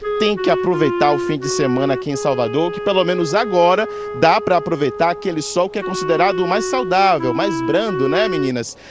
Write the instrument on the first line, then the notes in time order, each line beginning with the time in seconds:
clarinet
0.01 G#4
0.34 F#4
0.70 F4
1.38 F#4
2.05 G#4
5.79 F#4
7.16 E4
7.84 F#4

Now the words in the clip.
tem que aproveitar o fim de semana aqui em Salvador, que pelo menos agora dá para aproveitar aquele sol que é considerado o mais saudável, mais brando, né, meninas?